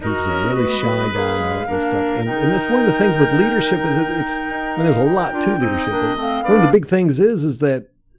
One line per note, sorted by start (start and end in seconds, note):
0.00 0.25 D#4
0.00 1.11 F#4
0.00 0.55 A#4
0.00 1.15 D#5
0.27 0.55 C#4
0.55 1.12 B3
0.55 1.67 B4
1.11 1.38 A#3
1.11 1.67 G#4
1.11 2.25 F5
1.38 1.66 G#3
1.67 2.24 A#3
1.67 2.23 D4
1.67 5.59 A#4
2.23 4.48 D#3
2.23 5.31 D#4
2.23 4.77 G5
4.49 5.32 D#4
4.77 5.04 F5
5.04 6.16 G5
5.31 5.59 D4
5.31 5.59 F4
5.59 5.87 C4
5.59 5.88 D#4
5.59 6.44 D#5
5.89 6.16 A#3
5.89 6.16 D4
6.16 6.41 A3
6.16 6.44 C4
6.16 6.73 F5
6.41 6.69 B3
6.41 6.73 D4
6.41 6.72 D5